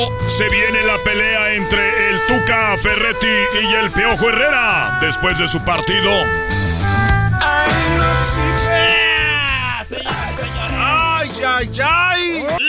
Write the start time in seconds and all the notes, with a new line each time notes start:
0.00 B4
1.57 A4
2.84 B4
2.99 C#5
3.12 B4
3.62 A4
3.92 G4
4.15 F#4
5.72 A4
6.81 G4
7.30 F#4
7.81 B4
8.36 A4